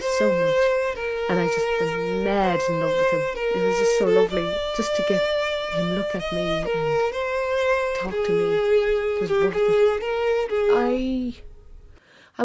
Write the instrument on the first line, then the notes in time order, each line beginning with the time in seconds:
violin
0.00 C5
0.95 A#4
2.42 C5
3.35 A#4
4.05 A4
4.29 D5
6.18 D#5
6.65 A#4
7.12 C5
8.10 G#4
9.27 G4
9.53 G#4
10.01 A#4
10.49 G#4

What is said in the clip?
so much. And I just went mad in love with him. It was just so lovely just to get him look at me and talk to me. It was worth it. I I